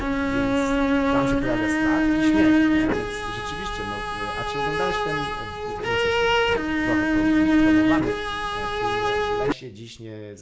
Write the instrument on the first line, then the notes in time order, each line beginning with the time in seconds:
cello
0.00 C#4
1.42 D#4
2.92 G#4
5.84 A#4
6.56 D#4
8.03 G#4